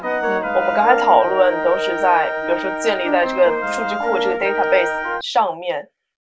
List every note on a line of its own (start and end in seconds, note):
0.00 0.20 B3
0.00 0.81 D#4
0.00 0.21 D#5
0.00 0.42 F#5
0.20 0.40 A#3
0.20 0.42 C#5
0.42 0.82 G#3
0.42 0.82 B4
0.42 1.18 F5
0.81 1.22 A#3
0.81 1.21 D4
0.81 3.20 A#4
1.18 2.41 D#3
1.18 3.58 G5
1.24 3.98 D#4
2.41 3.01 D#4
3.04 3.22 D4
3.20 3.42 C4
3.20 4.00 C5
3.43 3.62 A#3
3.60 4.02 G#3
3.60 4.40 F5
3.98 4.40 A#3
3.98 4.38 D4
3.98 5.21 A#4
4.40 5.20 D#3
4.40 5.03 D#4
4.40 5.21 G5
5.03 5.21 F4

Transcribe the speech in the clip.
嗯，我们刚才讨论都是在，比如说建立在这个数据库这个 database 上面，